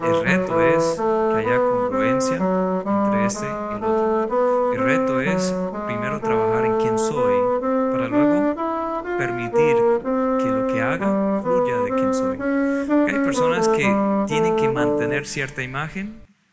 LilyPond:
\new Staff \with { instrumentName = "bassoon" } { \time 4/4 \tempo 4 = 126 e8 fis8 e4 a4 b4 | c'4 fis4 g4 gis4 | a4 b4 c'4 fis4 | gis4 a2 b4 |
c'4 d'4 e'4 f'4 | ais4 c'2 g4 | b4 c'4 cis'4 d'8 cis'8 | b8 a8 g4 a4 d4 | }